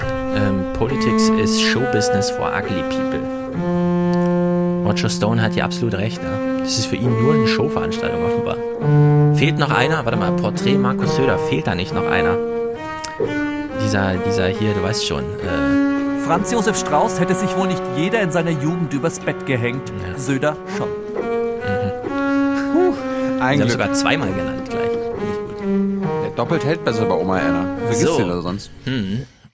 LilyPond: \new Staff \with { instrumentName = "double bass" } { \time 4/4 \tempo 4 = 68 c'4 a4 b4 c'4 | f2. c'4 | a4 ais4 d4 dis8 f8 | g8 dis4 ais4 dis'8 d'8 c'8 |
ais8 gis4 cis'4 fis4.~ | fis2.~ fis8 gis8 | ais8 b8 cis'4 c'4 cis'8 c'8 | ais8 gis8 g8 dis8 gis8 ais8 cis'8 ais8 | }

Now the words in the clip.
ähm, Politics is Show Business for ugly people. Roger Stone hat hier absolut recht. Ja? Das ist für ihn nur eine Showveranstaltung offenbar. Fehlt noch einer? Warte mal, Porträt Markus Söder. Fehlt da nicht noch einer? Dieser, dieser hier, du weißt schon. Äh, Franz Josef Strauß hätte sich wohl nicht jeder in seiner Jugend übers Bett gehängt. Söder schon. mhm. Puh, Sie ein haben Glück. sogar zweimal genannt gleich. Finde ich gut. Ja, doppelt hält besser bei Oma Erna. Vergiss So. den oder sonst. Hm.